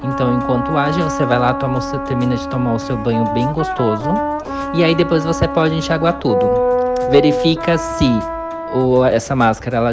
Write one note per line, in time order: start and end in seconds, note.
0.00 3.10 C#4
3.10 3.55 D4
3.58 3.77 F#4
3.77 4.00 E4
4.00 4.44 D4
4.46 6.23 C#4
6.23 7.56 B3
7.56 8.89 E4